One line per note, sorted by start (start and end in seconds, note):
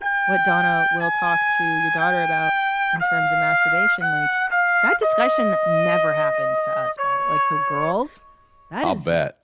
0.00 1.00 G5
1.00 1.99 G#5
1.99 2.99 G5
3.00 4.00 F5
4.00 4.50 F#5
4.50 5.00 F5
5.02 6.97 D#5
6.97 7.97 C#5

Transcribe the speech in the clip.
what Donna will talk to your daughter about in terms of masturbation, like that discussion never happened to us. By the like to girls, that I'll is bet.